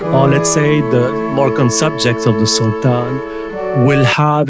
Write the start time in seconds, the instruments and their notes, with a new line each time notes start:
0.00 double bass E3, saxophone E4, viola G#4, flute D5
0.64 double bass A3, viola A4, flute C#5
2.87 double bass G#3
3.50 double bass F#3, saxophone F#4, flute D5